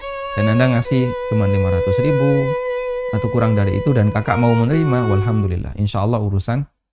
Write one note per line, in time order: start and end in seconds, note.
0.00 0.84 C#5
0.84 4.24 B4
4.24 4.67 A#4
4.71 5.57 F#4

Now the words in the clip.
Dan Anda ngasih cuma 500 ribu, atau kurang dari itu, dan kakak mau menerima, walhamdulillah. Insya Allah urusan